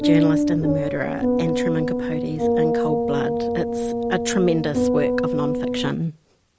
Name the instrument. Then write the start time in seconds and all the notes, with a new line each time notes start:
tuba
0.00 D4
0.64 C#4
1.20 B3
2.37 A#3
4.74 B3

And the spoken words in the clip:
Journalist and the Murderer and Truman Capote's In Cold Blood. It's a tremendous work of non fiction.